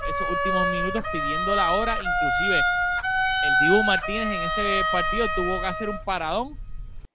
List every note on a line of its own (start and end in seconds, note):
0.00 1.00 C#5
1.03 2.03 D#5
2.03 3.02 F5
3.02 4.02 F#5
4.02 6.02 D#5